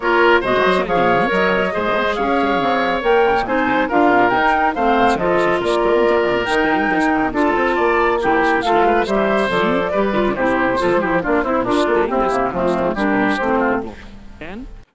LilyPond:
<<
  \new Staff \with { instrumentName = "flute" } { \time 4/4 \tempo 4 = 139 cis''4 dis''4 f''4 dis''4~ | dis''4 f''2 g''4 | gis''4 f''4 g''4 f''4 | dis''4 d''2 g''4~ |
g''4 a''2 g''4 | f''4 e''4 d''2 | c''2 d''8 c''8 ais'8 a'8 | g'4 f'4 ais'4 c''4 | }
  \new Staff \with { instrumentName = "oboe" } { \time 4/4 ais'4 c''4 cis''2 | c''4 cis''2. | c''4 ais'2 c''4 | a'4 ais'2.~ |
ais'4 a'4 d''4 g'4 | a'8 b'8 c''2 b'4 | g'4 a'8 g'8 f'8 e'8 d'4 | e'4 c'4 g'4. f'8 | }
  \new Staff \with { instrumentName = "clarinet" } { \time 4/4 f'4 fis'4 gis'4 ais'4 | gis'2. ais'4 | dis'4 f'4 dis'4 c'4 | f'2. dis'4~ |
dis'4 f'2 e'4 | f'4 g'4 a'4 g'8 f'8 | e'4 f'8 e'8 d'8 e'8 f'4 | c'8 ais8 a4 d'4 c'4 | }
  \new Staff \with { instrumentName = "bassoon" } { \time 4/4 ais4 gis8 fis8 f4 fis4 | gis4 cis'4 c'4 ais4 | c'4 d'4 dis'4 a4 | f4 ais2 dis4 |
dis'4 d'8 c'8 ais2 | a4 g4 f4 g4 | c4 f4 ais8 c'8 d'8 ais8 | c'8 c8 f4 g4 a4 | }
>>